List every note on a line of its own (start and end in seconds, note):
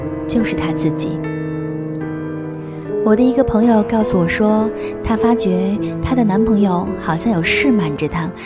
0.00 2.84 D#3
2.87 3.15 G#3
3.15 3.98 A#3
3.98 4.55 B3
4.57 5.14 G#3
5.14 5.71 A3
5.75 6.31 E3
6.31 6.56 A3
6.56 6.85 G3
6.85 7.43 F#3
7.43 7.96 G#3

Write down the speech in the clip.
就是他自己。我的一个朋友告诉我说，她发觉她的男朋友好像有事瞒着她，